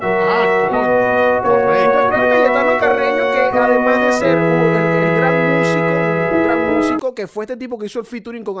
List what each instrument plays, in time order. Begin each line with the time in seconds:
0.00 tuba F#3, trombone F#4, horn A#4, trumpet E5
0.69 tuba B3, horn B4, trumpet D#5
1.42 tuba A#3, horn C#5, trumpet C#5
2.11 tuba B3, horn B4, trumpet D#5
2.45 trumpet E5
2.79 tuba A#3, horn C#5, trumpet F#5
3.51 tuba B3, horn B4, trumpet D#5
4.20 tuba E3, trombone G#4, trumpet E5
6.30 tuba E4
6.66 tuba D#4